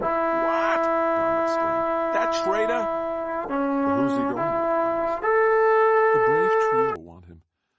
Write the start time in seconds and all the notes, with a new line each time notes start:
0.01 E4
3.49 C#4
4.36 E4
5.22 A4